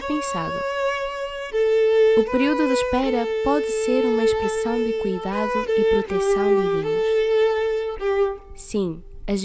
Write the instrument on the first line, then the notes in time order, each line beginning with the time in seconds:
violin
0.00 C#5
1.51 A4
2.26 B4
3.04 A4
5.31 B4
5.67 A4
6.08 G4
6.83 A4
7.99 G4